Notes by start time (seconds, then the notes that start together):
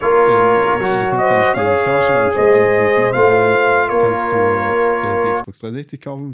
0.00 A#3 F4 A#4 C#5
0.78 F#3 F#4
1.17 C5 D#5
1.53 C#4 G#4 C#5 F5
2.33 G#3 C5 D#5
3.12 A3 F4 F5
3.88 A#3 A#4 C#5